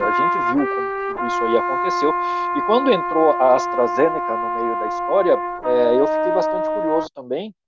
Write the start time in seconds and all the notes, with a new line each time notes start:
0.00 F4
0.57 G4
1.17 F4
5.62 D#4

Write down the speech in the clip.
A gente viu como tudo isso aí aconteceu. E quando entrou a AstraZeneca no meio da história, é, eu fiquei bastante curioso também.